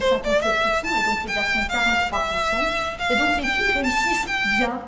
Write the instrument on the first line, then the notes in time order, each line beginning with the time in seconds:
violin
0.00 C5
0.23 D5
0.41 E5
0.83 A5
1.27 G5
1.68 F5
2.12 E5
2.98 F5
3.42 G5
3.83 A5
4.26 G5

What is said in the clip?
57%, et donc les garçons 43%. Et donc les filles réussissent bien